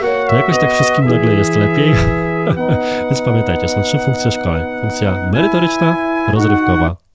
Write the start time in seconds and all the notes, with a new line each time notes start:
0.00 A#3 F#4 C#5 F#5
0.28 E5
0.48 B3 B4 D#5
1.01 E3 G#4 E5
2.55 B3 D#4 F#5
5.33 E4 G#5
6.35 D#4 F#4 F#5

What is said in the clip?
to jakoś tak wszystkim nagle jest lepiej. Więc pamiętajcie, są trzy funkcje szkoleń: funkcja merytoryczna, rozrywkowa